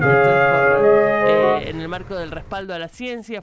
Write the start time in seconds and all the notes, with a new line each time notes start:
0.00 C#3 G#4 C#5 F5
0.78 G#3 D#5
1.20 C5
1.41 F#4